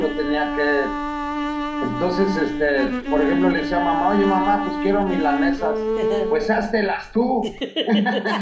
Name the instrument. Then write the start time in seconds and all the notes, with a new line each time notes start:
viola
0.00 D4
2.76 C#4
2.89 B3
3.05 C#4
3.55 D4
5.06 C#4
5.58 A3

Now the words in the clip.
Yo tenía que... Entonces, este, por ejemplo, le decía a mamá, oye mamá, pues quiero milanesas. Pues háztelas tú.